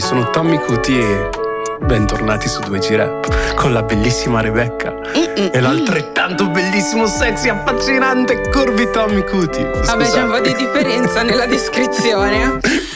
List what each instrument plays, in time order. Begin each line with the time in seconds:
0.00 tuba F#3, trombone F#4, horn A4, trumpet C#5
0.21 trombone E4, horn G#4
0.45 tuba B3, trombone D4, horn F#4, trumpet D5
0.67 tuba A3, trombone C#4
0.89 tuba G#3, trombone E4, horn B4
1.33 tuba A3, horn A4, trumpet C#5
1.78 tuba D3, trombone F#4, trumpet D5
2.71 tuba A3, trombone C#4, trumpet E5
6.31 tuba D4, trombone D4, trumpet F#5
7.20 tuba D3
7.65 tuba G3, horn B4, trumpet D5
8.56 trombone G4
9.46 tuba C4, horn C5, trumpet E5
9.69 tuba B3
9.91 tuba A3, trombone F4, trumpet F5
10.36 tuba G3, trombone G4, trumpet E5
10.82 tuba F3, trombone A4, trumpet D5
11.25 tuba G3, trombone G4, horn B4
11.50 tuba A3, horn A4
11.71 tuba B3, trombone D4, horn G4
12.17 tuba C4, trombone C4, trumpet E5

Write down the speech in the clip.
sono Tommy Cuti e bentornati su 2G Rap con la bellissima Rebecca Mm-mm. e l'altrettanto bellissimo, sexy, affascinante Corvi Tommy Cuti. Vabbè, c'è un po' di differenza nella descrizione.